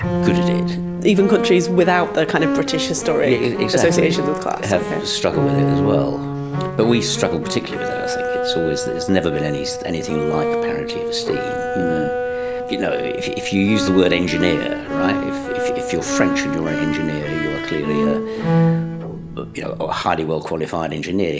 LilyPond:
\new Staff \with { instrumentName = "double bass" } { \time 4/4 \tempo 4 = 101 f2 ais4 gis4 | cis'8 c'8 ais8 gis8 fis8 f8 fis4 | gis4 cis2 fis8 gis8 | ais8 fis8 b2.~ |
b4 ais2 b4~ | b2. cis'4 | d'4 cis'4 b4 cis'4 | d'4 e'4 a4 e4 | }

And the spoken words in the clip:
good at it. Even countries without the kind of British historic Yeah, exactly. associations with class. have Okay. struggled with it as well. But we struggle particularly with it. I think it's always there's never been any anything like parity of esteem. You know, you know if, if you use the word engineer, right? If, if if you're French and you're an engineer, you are clearly a you know a highly well qualified engineer.